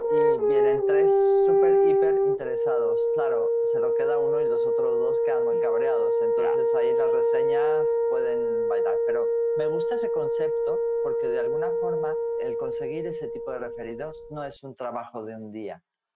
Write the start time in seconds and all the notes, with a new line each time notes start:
0.00 A#4
0.38 G#4
0.78 G4
2.41 A#4